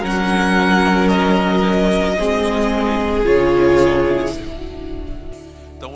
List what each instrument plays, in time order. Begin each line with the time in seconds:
0.00 cello F#3, viola C#4, violin A#4 F#5
1.08 violin D#5
2.17 cello G#3, viola C4, violin G#4
3.24 cello C#3, viola F4, violin C#5